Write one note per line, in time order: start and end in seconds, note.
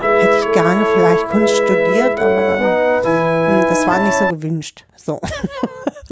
0.00 0.44 G#3
0.00 2.59 E4
0.00 0.44 B4
0.00 0.41 E5
0.41 1.30 A3
0.41 1.27 C#5
0.48 1.30 A4
1.30 2.17 G#3
1.30 2.16 B4
1.30 2.16 E5
2.16 2.58 A3
2.16 2.60 C#5
2.16 3.03 F#5
2.58 3.01 B3
2.58 3.03 D#4
2.58 3.88 B4
3.03 3.47 E3
3.03 4.30 E4
3.03 3.90 G#5
3.47 3.68 E4
3.68 3.90 D#4
3.88 4.30 C#4
3.88 4.30 C#5
3.88 4.30 A5